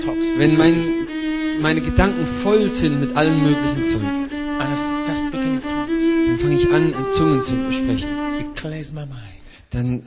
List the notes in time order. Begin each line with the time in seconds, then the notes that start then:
0.00 E4
1.08 D#4
1.66 B3
3.22 C#4
3.49 D4
3.76 E4
4.00 C#4
4.31 D4
5.32 C4
5.63 D4
5.87 E4
6.38 F4
6.94 G4
7.45 C4
8.00 D4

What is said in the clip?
thoughts, Wenn mein, meine Gedanken voll sind mit allem möglichen Zeug, dann fange ich an, in Zungen zu sprechen. Dann